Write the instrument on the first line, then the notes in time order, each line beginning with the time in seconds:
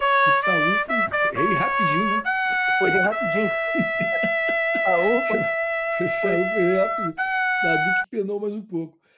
trumpet
0.00 C#5
0.42 D5
0.88 E5
1.11 D5
1.35 C#5
2.24 F#5
3.11 E5
7.17 F#5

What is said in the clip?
E Saul foi rei rapidinho, né? Foi rei rapidinho. Saúl foi, Saúl foi rápido. Davi que penou mais um pouco.